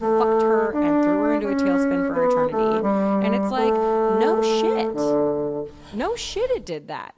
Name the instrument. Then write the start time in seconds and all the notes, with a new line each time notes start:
bassoon
0.00 A3
0.72 D4
1.42 C#4
2.12 B3
2.51 A3
2.81 G3
3.55 A3
4.93 D3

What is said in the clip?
fucked her and threw her into a tailspin for eternity. And it's like, no shit. No shit, it did that.